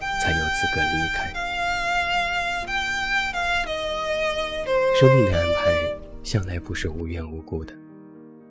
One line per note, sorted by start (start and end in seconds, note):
0.00 1.33 G5
1.34 2.66 F5
2.66 3.33 G5
3.33 3.65 F5
3.65 4.65 D#5
4.65 5.32 C5
5.32 5.99 D5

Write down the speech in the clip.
才有资格离开。生命的安排向来不是无缘无故的。